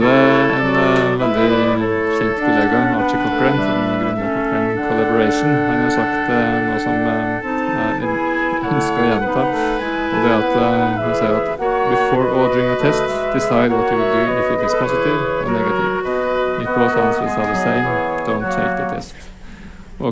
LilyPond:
<<
  \new Staff \with { instrumentName = "flute" } { \time 4/4 \tempo 4 = 101 cis''4 d''4 e''8 d''8 cis''4 | fis''2 e''2 | fis''1~ | fis''8 a''4 gis''4 fis''4.~ |
fis''8 gis''4 fis''4 e''4 fis''8~ | fis''8 dis''4. e''4 fis''8 e''8 | dis''4 cis''2 dis''4~ | dis''2 cis''2 | }
  \new Staff \with { instrumentName = "oboe" } { \time 4/4 a'2 b'4 a'4~ | a'4 b'2 a'4~ | a'1~ | a'4. gis'4 cis''4 b'8~ |
b'2.~ b'8 cis''8~ | cis''8 b'2~ b'8 cis''4~ | cis''8 b'4. ais'4 b'4 | fis'4 gis'2 fis'4 | }
  \new Staff \with { instrumentName = "clarinet" } { \time 4/4 e'4 fis'4 e'2 | d'2. cis'4 | d'1~ | d'8 dis'4 e'2 dis'8~ |
dis'8 e'4. dis'8 gis'4 fis'8~ | fis'2~ fis'8 gis'8 fis'4~ | fis'8 gis'16 a'16 gis'4 fis'2 | b2. ais4 | }
  \new Staff \with { instrumentName = "bassoon" } { \time 4/4 a4 fis4 gis4 a4 | d'8 cis'8 b8 a8 g4 a4 | d2.~ d8 d'8~ | d'8 c'4 b4 a4 b8 |
a8 gis8 a8 b4 e4 ais8~ | ais8 b4 a8 gis4 ais4 | b4 e4 fis4 b,4 | b8 ais8 gis8 fis8 e4 fis4 | }
>>